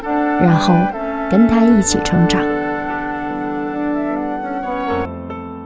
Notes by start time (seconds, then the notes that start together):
0.00 D4 A4 F#5
0.46 G3 B4 G5
0.92 A3 C#4 A4 E5
1.84 D3 D4 F#5
3.71 D4
3.94 E5
4.16 F#5
4.42 C#4
4.61 B3 C#4 C#5
4.85 A#3